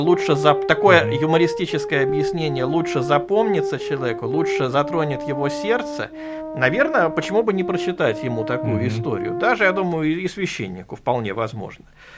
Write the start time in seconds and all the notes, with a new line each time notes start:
0.02 G4
0.72 G#4
0.93 A#4
1.67 G#4
1.90 G4
2.34 F4
3.28 G4
3.76 G#4
3.97 F4
4.21 G4
4.68 D4
6.07 D#4
7.51 F4
7.95 D#4
8.90 F4
9.59 D#4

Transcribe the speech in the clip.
лучше за такое mm юмористическое объяснение лучше запомнится человеку, лучше затронет его сердце, наверное, почему бы не прочитать ему такую mm историю? Даже, я думаю, и священнику вполне возможно.